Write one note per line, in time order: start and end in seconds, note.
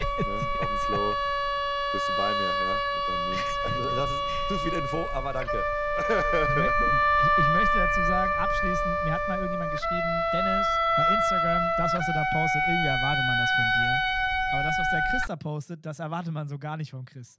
0.00 5.45 C#5
5.46 9.81 D5
9.81 11.99 E5
11.99 15.26 F#5